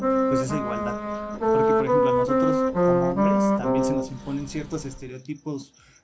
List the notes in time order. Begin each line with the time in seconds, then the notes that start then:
0.00 C4
0.48 G#3
1.39 A3
1.85 B3
2.26 C4
2.74 F3
3.15 G3
3.61 C3